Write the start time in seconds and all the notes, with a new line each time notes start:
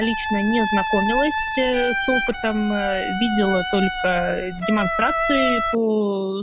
0.00 A5
1.73 G5
2.33 F#5
4.61 E5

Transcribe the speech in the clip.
лично не знакомилась э, с опытом, э, видела только демонстрации по